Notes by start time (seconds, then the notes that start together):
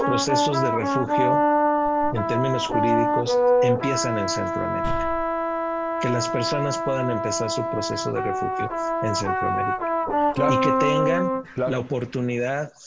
0.00 C#4
0.27 D4
0.52 E4
0.80 C#4
1.07 D4
2.15 E4
2.71 D4
3.25 B3
3.80 E4
8.15 F#4
8.70 E4
9.26 F#4
9.80 E4
10.10 D4
10.35 C4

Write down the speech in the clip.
procesos de refugio, en términos jurídicos, empiezan en Centroamérica. Que las personas puedan empezar su proceso de refugio en Centroamérica. Y que tengan la oportunidad